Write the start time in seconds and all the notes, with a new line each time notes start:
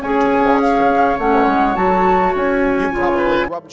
0.00 C#4 G#4 C#5 G#5
0.60 F5
1.18 A3 C#4 F#5
1.46 G#3
1.75 F#3 F#4 A5
2.35 C#4 G#5
2.90 C#3 F4
3.16 B4